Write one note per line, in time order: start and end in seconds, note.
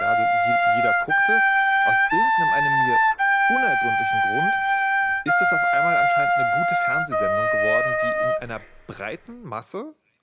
0.00 1.05 F5
1.08 2.10 G5
2.10 3.15 A5
3.18 5.26 G5
5.26 7.10 F5
7.11 8.42 D#5